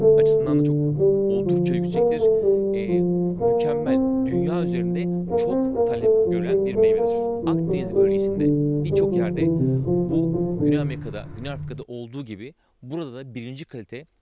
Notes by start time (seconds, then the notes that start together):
0.00 A3
0.45 D3
0.98 G3
1.44 F3
1.94 A#3
2.18 A3
2.42 G3
2.87 F3
3.40 A#3
3.85 C4
4.30 F3
5.30 A#3
5.49 C4
5.75 A#3
6.02 A3
6.25 F3
6.48 G3
6.75 A3
6.97 A#3
7.42 E3
7.68 F#3
7.94 G3
8.37 D3
8.90 G3
9.10 F3
9.37 E3
9.58 C3
9.86 F3
10.08 E3
10.33 F3
10.59 D3